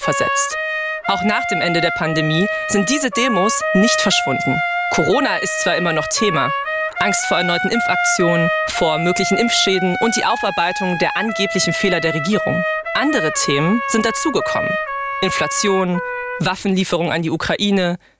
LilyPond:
\new Staff \with { instrumentName = "trumpet" } { \time 4/4 \tempo 4 = 117 cis''4 dis''4 f''2 | dis''2 cis''4 dis''4 | f''2 dis''2 | cis''4 dis''8 f''8 fis''4 f''4 |
dis''4 f''2 fis''4 | gis''2 e''2 | dis''4 e''8 dis''8 cis''2 | dis''4 cis''2 b'4 | }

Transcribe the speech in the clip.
versetzt. Auch nach dem Ende der Pandemie sind diese Demos nicht verschwunden. Corona ist zwar immer noch Thema, Angst vor erneuten Impfaktionen, vor möglichen Impfschäden und die Aufarbeitung der angeblichen Fehler der Regierung. Andere Themen sind dazugekommen. Inflation, Waffenlieferung an die Ukraine,